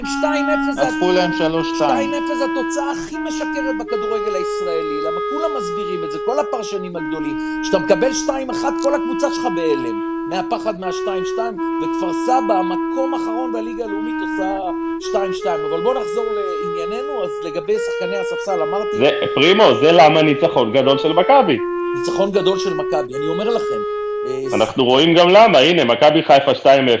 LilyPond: \new Staff \with { instrumentName = "clarinet" } { \time 4/4 \tempo 4 = 78 cis'4 dis'4 e'2 | dis'4 gis'2.~ | gis'4 dis'2 e'4~ | e'2 fis'4 e'4~ |
e'2 dis'4 e'8 fis'8 | gis'2. ais'4 | gis'2. a'4 | f'4 fis'4 gis'4.~ gis'16 fis'16 | }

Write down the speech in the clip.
2-0. הפכו להם 3-2. 2-0 התוצאה הכי משקרת בכדורגל הישראלי, למה כולם מסבירים את זה, כל הפרשנים הגדולים. כשאתה מקבל 2-1, כל הקבוצה שלך בהלם. מהפחד מה-2-2, וכפר סבא, המקום האחרון בליגה הלאומית עושה 2-2. אבל בואו נחזור לענייננו, אז לגבי שחקני הספסל אמרתי... זה, פרימו, זה למה ניצחון גדול של מכבי. ניצחון גדול של מכבי, אני אומר לכם. אה, אנחנו רואים גם למה, הנה, מכבי חיפה 2-0,